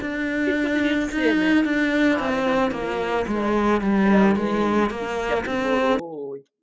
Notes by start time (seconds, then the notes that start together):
0.00 D4
1.11 D#4
1.64 D4
2.19 C4
2.71 A#3
3.27 G#3
3.81 G3
4.35 G#3
4.90 A#3
5.45 C4